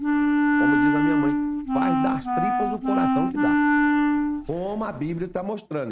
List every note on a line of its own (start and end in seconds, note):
0.00 1.64 D4
1.64 2.20 C4
2.22 2.78 B3
2.81 3.32 C4
3.32 4.43 D4